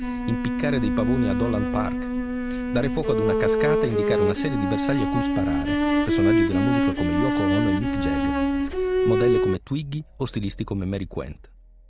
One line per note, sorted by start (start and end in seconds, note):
0.00 3.03 B3
3.03 3.90 A3
3.91 4.34 G#3
4.36 5.65 C#4
5.65 6.07 D4
6.07 6.50 E4
6.50 6.94 C#4
6.96 7.81 D4
7.81 8.68 C#4
8.72 9.55 F#4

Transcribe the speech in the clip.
impiccare dei pavoni ad Holland Park, dare fuoco ad una cascata e indicare una serie di bersagli a cui sparare, personaggi della musica come Yoko Ono e Mick Jagger, modelle come Twiggy o stilisti come Mary Quent.